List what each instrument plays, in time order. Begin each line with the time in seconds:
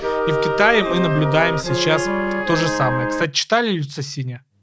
0.00 bassoon D#3, clarinet G4, oboe A#4, flute D#5
0.83 bassoon C3, oboe C5
1.22 oboe A#4
1.62 bassoon F3, clarinet F4, oboe G#4, flute C#5
2.04 bassoon G3
2.44 bassoon G#3, clarinet D#4, flute C5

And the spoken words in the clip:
И в Китае мы наблюдаем сейчас то же самое. Кстати, читали Люцисиня?